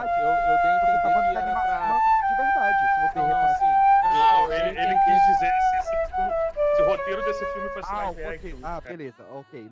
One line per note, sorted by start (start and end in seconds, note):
0.00 1.33 F5
1.33 1.78 F#5
1.80 2.21 A5
2.21 3.12 G5
3.13 3.58 F#5
3.58 4.02 G5
4.02 4.47 A5
4.49 4.71 E5
4.76 4.94 F#5
4.94 5.37 G5
5.37 5.82 F#5
5.85 6.07 E5
6.10 6.29 F#5
6.29 6.51 E5
6.56 6.96 D5
6.96 7.86 C#5